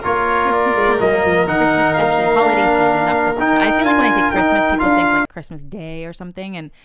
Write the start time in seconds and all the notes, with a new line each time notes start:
0.00 A#3 F4 A#4 C#5
0.51 D5
0.75 G#3
0.99 F#3 A#3 D#5
1.24 F3
1.47 D#3 D#4 F#5
1.93 A#3 F5
2.39 D4
3.38 D#4 G5
3.83 D4 F4 G#5
4.30 D#4 G5
4.78 D4 F4 F5